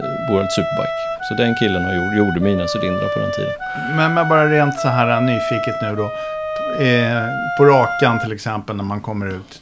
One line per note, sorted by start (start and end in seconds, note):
0.00 1.18 E5
1.18 2.36 F#5
2.40 3.57 D5
3.58 4.75 F#5
4.75 5.93 E5
5.93 7.11 D#5
7.11 8.27 F5